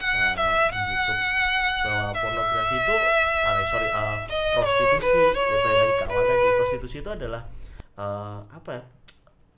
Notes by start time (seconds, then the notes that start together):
0.00 F#5
0.36 E5
0.71 F#5
2.14 E5
4.29 D#5
4.64 C#5
5.01 B4
5.34 C#5
6.09 B4